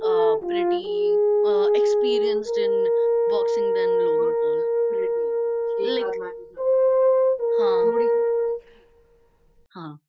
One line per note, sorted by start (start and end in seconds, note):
0.00 0.41 A4
0.41 0.83 F4
0.83 2.45 G#4
2.45 6.56 A#4
6.56 7.39 C5
7.39 8.62 A#4